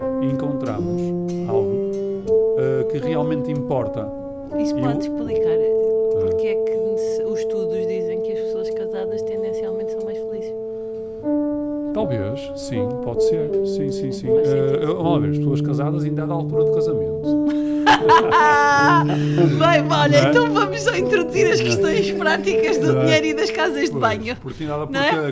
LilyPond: \new Staff \with { instrumentName = "tuba" } { \time 4/4 \tempo 4 = 80 c'4 f4 g4 a4 | b4 cis'4 d'4 a4~ | a1~ | a2. d'4 |
cis'4 b8 a8 g4 a4 | d2 a4 d'4 | a4 d2 d'8 cis'8 | b8 a8 g4 a2 | }